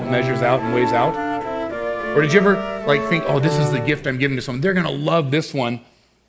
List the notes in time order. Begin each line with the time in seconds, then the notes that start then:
0.00 C3 E4 G4 E5
0.56 C#4 A4 A5
1.12 D4 F5
1.42 C4 E4 E5
1.69 A#3 F4 D5
2.02 A3
2.26 G3 A#4 E5
2.81 A3 A4 C#5
3.12 G4
3.39 D3 F#4 A4 D5